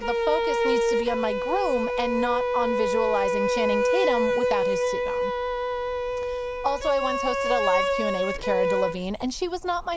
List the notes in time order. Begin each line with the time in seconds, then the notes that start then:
0.00 A#4
1.06 B4
6.81 C#5
8.42 B4